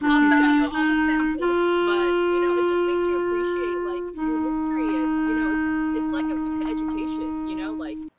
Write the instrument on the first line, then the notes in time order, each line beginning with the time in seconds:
clarinet
0.01 D4
0.70 D#4
1.38 F4
4.14 D#4